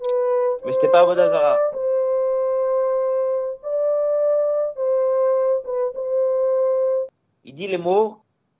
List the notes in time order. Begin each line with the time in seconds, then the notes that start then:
0.00 B4
0.62 C5
1.15 D5
1.73 C5
3.62 D5
4.76 C5
5.64 B4
5.94 C5